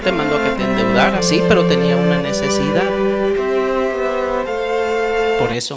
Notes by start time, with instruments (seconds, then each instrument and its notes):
0.00 cello A3, viola C4, violin C5 F5
0.56 cello G3, violin E5
1.12 cello F3, viola A4, violin D5
2.22 cello G3, viola G4, violin B4
3.35 cello C4, violin C5 E5
3.90 cello B3
4.45 cello A3, viola A4, violin F5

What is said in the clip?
te mandó que te endeudara, sí, pero tenía una necesidad. Por eso